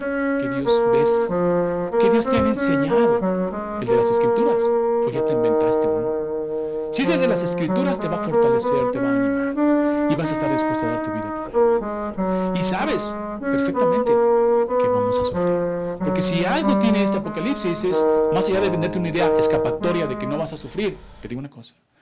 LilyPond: \new Staff \with { instrumentName = "bassoon" } { \time 4/4 \tempo 4 = 94 cis'4 ais4 f4 ais8 c'8 | cis'8 ais8 fis8 gis8 ais2 | dis2. f4 | fis8 gis8 ais8 b8 cis'4 d'4 |
dis'2 ais8 gis8 fis4 | gis4 cis'8 b8 ais4 b4 | f4 fis4 g4 gis4 | dis4 gis,4 dis4 gis4 | }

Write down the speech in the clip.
¿Qué Dios ves? ¿Qué Dios te ha enseñado? ¿El de las escrituras? ¿O ya te inventaste uno? Si es el de las escrituras, te va a fortalecer, te va a animar y vas a estar dispuesto a dar tu vida por Él. Y sabes perfectamente que vamos a sufrir. Porque si algo tiene este apocalipsis es, más allá de venderte una idea escapatoria de que no vas a sufrir, te digo una cosa,